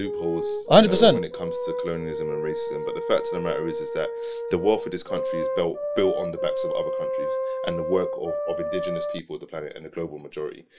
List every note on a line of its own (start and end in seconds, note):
0.00 0.63 G#4
0.65 1.28 A#4
1.30 1.92 B4
1.92 5.06 A#4
5.06 5.69 C5
5.74 6.35 D5
6.35 8.24 C5
8.24 9.19 D5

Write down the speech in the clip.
loopholes, 100%. when it comes to colonialism and racism. But the fact of the matter is, is that the wealth of this country is built built on the backs of other countries and the work of, of indigenous people of the planet and the global majority.